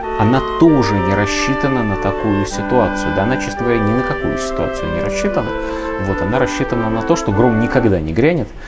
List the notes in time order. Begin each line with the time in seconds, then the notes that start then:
0.00 A3 F#4 D#5 A5
0.34 C6
0.62 A#3 G4 D5 A#5
0.94 C4
1.23 D4 A5
1.88 D3 F#4
2.17 C5
2.48 G3 D4 B4 G5
3.55 B3 G4 D5
4.19 C4 E5
4.49 C5
4.77 G3 D5
5.11 B4
5.27 F4
5.42 A3 E4 C5
5.74 A4
6.05 B3 D4 B4
6.37 G4
6.66 C4 E4 A4
6.99 F#4
7.12 E4
7.28 D4 F#4
7.60 C4